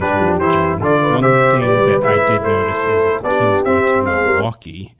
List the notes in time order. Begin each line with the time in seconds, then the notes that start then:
0.00 G3 D4 G4 B4
0.19 F3
0.39 E3 E4 C5
0.79 D3 F4 A4 D5
1.02 B4
1.18 C3 G4 C5 E5
1.60 G3 B4 D5
2.02 G#3 E4 E5
2.41 A3 A4 C5
3.23 B3 D4 G4 D5
3.64 C4 E5
4.05 G#3 G#4 F5
4.25 G3 A#4